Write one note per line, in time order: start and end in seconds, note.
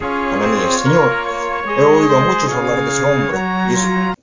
0.00 0.42 C#4
0.00 1.66 F4
0.00 0.82 G#4
0.00 1.67 C#5
0.43 0.81 C4
0.81 1.64 A#3
0.81 1.25 A#4
1.25 2.08 C#5
1.64 2.47 G#3
1.64 3.31 G#4
1.64 2.50 D#5
2.08 2.47 C5
2.47 3.32 C#3
2.47 4.14 C#5
2.47 3.33 F5
3.31 4.14 F#3
3.31 3.73 F#4
3.31 4.14 A#5
3.74 4.14 F4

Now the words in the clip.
Ananías, Señor, he oído a muchos hablar de ese hombre, y es